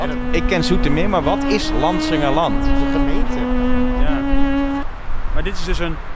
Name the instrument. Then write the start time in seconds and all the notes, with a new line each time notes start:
viola
0.00 B3
1.22 C#4
1.60 D#4
2.43 C#4
3.27 B3
4.06 C#4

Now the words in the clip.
Het Ik ken Zoetermeer, maar wat is Lansingerland? is een gemeente. Ja. Maar dit is dus een